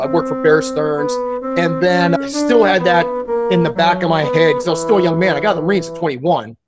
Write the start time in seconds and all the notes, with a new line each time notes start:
0.00 C4
0.95 B3
1.40 C4
1.84 C#4
2.32 D4
2.77 B3
3.26 A#3
3.74 F#3
4.19 B3
4.63 E3